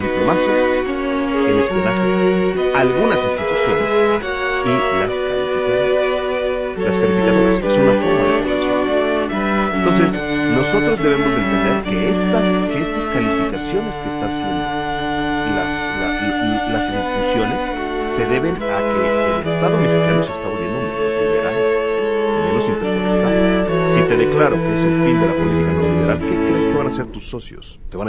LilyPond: <<
  \new Staff \with { instrumentName = "violin" } { \time 4/4 \tempo 4 = 71 b'4 cis''2 dis''4 | e''4 fis''8 e''8 d''2 | cis''4 b'8 cis''8 d''4 e''4 | fis''4 e''4 d''4 e''4 |
fis''1~ | fis''2 e''4 d''4 | cis''2. d''4 | cis''8 b'2~ b'8 a'4 | }
  \new Staff \with { instrumentName = "violin" } { \time 4/4 fis'4. gis'8 ais'4 b'4~ | b'4 cis''4 b'2 | a'4 g'4 fis'4 b'8 a'8~ | a'1~ |
a'1 | b'4 fis'4 b'4 gis'4 | a'1~ | a'2 gis'4 e'4 | }
  \new Staff \with { instrumentName = "viola" } { \time 4/4 dis'4 cis'4 fis'2 | gis'4 fis'2.~ | fis'8 e'8 d'2~ d'8 cis'8 | d'4 cis'4 d'4. cis'8 |
d'1~ | d'2 e'2~ | e'2. d'8 e'8 | fis'4 e'4. d'8 cis'4 | }
  \new Staff \with { instrumentName = "cello" } { \time 4/4 b4 ais4 fis4 b4 | ais8 gis8 ais4 b2 | fis4 g8 a8 b8 a8 g8 fis8 | d4 a8 g8 fis4 a4 |
d2. d'4 | b4 a4 gis4 e4 | a2 gis4 fis4 | e8 d8 e4 e,4 a,4 | }
>>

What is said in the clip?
diplomacia, el espionaje, algunas instituciones y las calificadoras. Las calificadoras son una forma de poder suave. Entonces, nosotros debemos de entender que estas, que estas calificaciones que está haciendo las, las instituciones se deben a que el Estado mexicano se está volviendo menos liberal, menos interconectado. Si te declaro que es el fin de la política neoliberal, ¿qué crees que van a hacer tus socios? ¿Te van